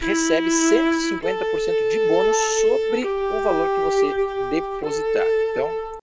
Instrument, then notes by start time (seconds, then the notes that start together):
violin
0.01 E4
1.22 A4
3.02 G4
4.83 A4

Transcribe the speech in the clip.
recebe 150% de bônus sobre o valor que você depositar. Então,